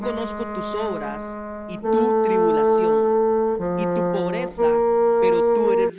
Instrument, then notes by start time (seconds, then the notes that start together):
bassoon
0.00 G#3
1.82 A3
3.58 F3
4.57 A#3